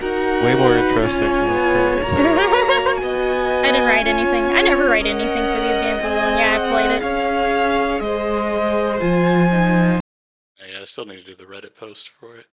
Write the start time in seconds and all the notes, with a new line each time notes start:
0.00 D#4 F#4 A#4 F#5
0.75 B4
1.00 C#4 F4 C#5 G#5
1.47 B3
2.02 A#3 F#4 A#5
2.97 B3 D#5 G#5
3.99 C#4 F4 C#5
5.00 A#4 D#5 F#5
6.00 C4 G#4 G#5
6.51 F#5
7.00 C#4 C#5 F5
8.00 G#3 C5 D#5
9.00 F3 F4 G#5
9.51 D#4